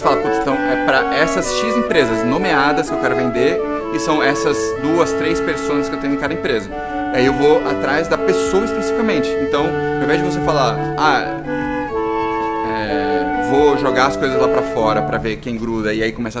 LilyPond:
<<
  \new Staff \with { instrumentName = "flute" } { \time 4/4 \tempo 4 = 126 e''8 fis''8 g''4 fis''8 e''8 d''4 | e''4 fis''4 e''4. d''8 | cis''2 e''2~ | e''2 fis''2 |
e''1 | fis''1 | gis''4 a''2 fis''4~ | fis''4 e''2 fis''4 | }
  \new Staff \with { instrumentName = "viola" } { \time 4/4 a'4 b'4 cis''4 b'4 | a'2 gis'4 a'4~ | a'1~ | a'2. b'4~ |
b'4 a'2.~ | a'1 | b'4 cis''2 a'4 | b'2 a'2 | }
  \new Staff \with { instrumentName = "clarinet" } { \time 4/4 fis'8 e'8 d'4 cis'4 fis'4 | e'4 d'8 cis'8 b4 cis'8 d'8 | e'2 cis'2~ | cis'2 d'2~ |
d'4 cis'2. | d'2~ d'8 e'8 fis'8 e'8 | d'4 e'2 d'4~ | d'2 cis'4 a4 | }
  \new Staff \with { instrumentName = "tuba" } { \time 4/4 d'8 cis'8 b4 ais4 b4 | cis'4 d'4 e'4 a4~ | a1~ | a2 d'8 cis'8 b8 a8 |
g4 a2. | d2. d'8 cis'8 | b4 a2 d'8 cis'8 | b8 a8 g4 a4 d4 | }
>>